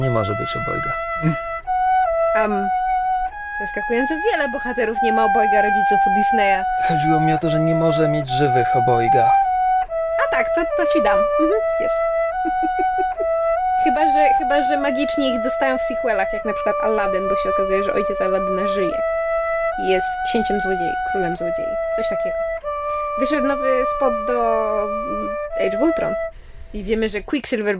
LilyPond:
\new Staff \with { instrumentName = "flute" } { \time 4/4 \tempo 4 = 73 e''2 fis''8 e''8 fis''4 | gis''2 g''2 | fis''4 e''4 fis''4 g''8 fis''8 | e''4 d''4 e''4 fis''4 |
e''8 fis''8 g''8 fis''8 e''2 | d''2. e''4 | fis''2 e''4. d''8~ | d''2. e''4 | }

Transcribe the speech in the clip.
nie może być obojga. Um, zaskakująco wiele bohaterów nie ma obojga rodziców u Disneya. Chodziło mi o to, że nie może mieć żywych obojga. A tak, to, to ci dam. Mhm, jest. Chyba, że, chyba, że magicznie ich dostają w sequelach, jak na przykład Aladdin, bo się okazuje, że ojciec Aladyna żyje. I jest księciem złodziei, królem złodziei. Coś takiego. Wyszedł nowy spot do mm, Age of Ultron. I wiemy, że Quicksilver